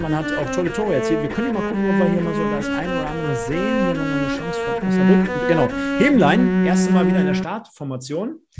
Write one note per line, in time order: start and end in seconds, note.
0.00 0.21 D#4
0.21 0.43 D4
0.43 0.65 C4
0.67 0.86 A#3
0.86 1.30 A3
1.33 1.54 A#3
1.54 1.73 G#3
1.73 2.17 G3
2.21 2.61 G#3
2.61 2.83 C#4
2.85 3.07 C4
3.08 3.52 A#3
3.52 3.95 C4
3.95 4.38 C#4
4.38 4.81 A#3
4.81 5.25 F#3
5.27 5.69 B3
5.69 6.13 C#4
6.14 7.44 F#3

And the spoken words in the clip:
Man hat auch tolle Tore erzielt. Wir können hier mal gucken, ob wir hier mal so das ein oder andere sehen. Hier haben wir noch eine Chance von Osnabrück. Und genau, Hemlein, erste Mal wieder in der Startformation.